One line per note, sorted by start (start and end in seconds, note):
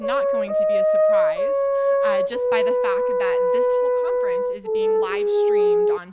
0.00 0.46 C#5
0.47 1.36 D#5
1.36 2.28 C#5
2.30 4.61 B4
4.64 5.07 A4
5.07 5.97 G#4